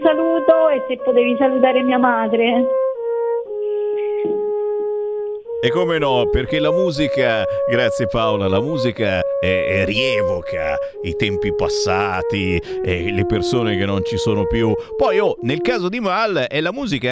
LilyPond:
\new Staff \with { instrumentName = "horn" } { \time 4/4 \tempo 4 = 121 c''2 cis''2~ | cis''4 c''4 ais'4 gis'4~ | gis'2. ais'4 | gis'4 c''4 cis''2~ |
cis''8 b'8 ais'8 c''8 cis''2 | c''4 cis''4 gis'2~ | gis'8 ais'8 gis'8 fis'8 f'2 | ais'2 a'4 f'4 | }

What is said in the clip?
saluto e se potevi salutare mia madre. E come no, perché la musica, grazie Paola, la musica eh, eh, rievoca i tempi passati, eh, le persone che non ci sono più. Poi, oh, nel caso di Mal, è la musica